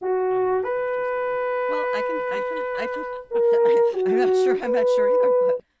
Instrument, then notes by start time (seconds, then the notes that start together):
horn
0.01 F#4
0.63 B4
3.30 A#4
3.93 F#4
4.62 B4